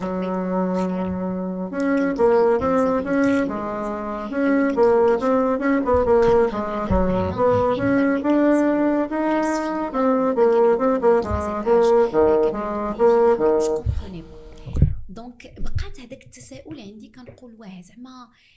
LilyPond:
\new Staff \with { instrumentName = "bassoon" } { \time 4/4 \tempo 4 = 139 fis1 | cis'4 ais4 c'4 cis'4 | gis2 cis'4 ais4 | c'4 cis'8 b8 ais4 gis4 |
fis4 b4 cis'4 d'4~ | d'4 dis'2 c'4 | ais4 c'8 ais8 gis4 ais4 | dis4 gis4 ais4 dis4 | }